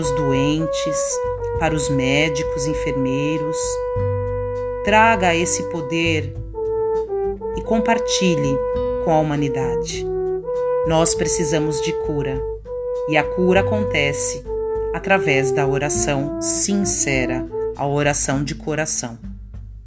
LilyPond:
\new Staff \with { instrumentName = "horn" } { \time 4/4 \tempo 4 = 108 b'4 cis''4 b'8 ais'8 b'4~ | b'1~ | b'2.~ b'8. a'16~ | a'8. g'8 a'8 b'2~ b'16~ |
b'8. ais'4 fis'4 b'4 a'16~ | a'2~ a'8. b'4~ b'16~ | b'2 a'4 g'4~ | g'8 f'8 e'4 f'8 e'4 a'8 | }